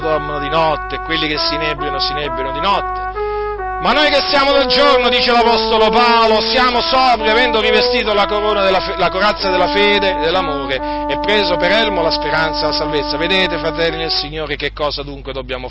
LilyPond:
\new Staff \with { instrumentName = "trombone" } { \time 4/4 \tempo 4 = 134 fis'2. e'4 | fis'4 e'4 fis'4 gis'4 | fis'2 b2 | a2. e'4 |
d'4 b4 e'2~ | e'4 d'2 cis'4 | d'1~ | d'2. fis'4 | }